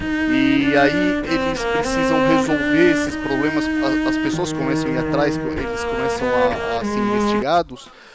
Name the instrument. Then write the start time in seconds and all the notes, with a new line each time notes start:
cello
0.00 D#4
0.61 D4
1.27 C4
1.55 A#3
1.84 C4
2.47 D4
3.09 D#4
4.33 D#3
5.60 A#3
6.19 B3
6.54 A#3
6.80 G#3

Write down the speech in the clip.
E aí eles precisam resolver esses problemas. As pessoas começam a ir atrás, eles começam a, a ser investigados.